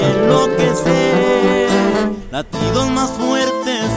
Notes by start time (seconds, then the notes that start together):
0.00 F#3 A3 A4 D5
0.44 D4 C5
0.84 G3 G4 B4